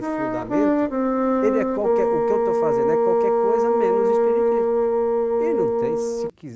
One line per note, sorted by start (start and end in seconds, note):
0.00 0.45 D#4
0.49 0.89 D4
0.89 1.79 C4
1.82 6.30 A#3